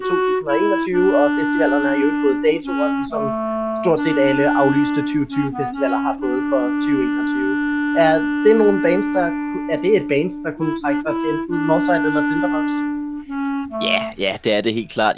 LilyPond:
\new Staff \with { instrumentName = "clarinet" } { \time 4/4 \tempo 4 = 136 fis'4 e'4 d'2~ | d'2 cis'4 a4~ | a4 d'2. | cis'8 b8 cis'4 d'2~ |
d'1~ | d'1 | e'8 d'8 e'4 d'2~ | d'2 cis'4 a4 | }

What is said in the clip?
2021, og festivalerne har jo ikke fået datoer, ligesom stort set alle aflyste 2020 festivaler har fået for 2021. Er det nogle bands, der, er det et band, der kunne trække dig til enten Northside eller Tinderbox? Ja, ja, det er det helt klart.